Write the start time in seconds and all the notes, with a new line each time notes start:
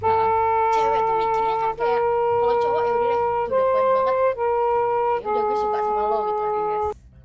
0.01 A4
1.77 A#4
3.49 C5
4.34 A#4
5.20 G#4